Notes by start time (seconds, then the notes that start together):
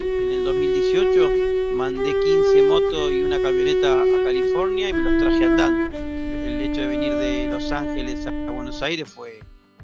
0.00 F#4
1.95 G4
2.95 F#4
4.91 E4
5.91 D4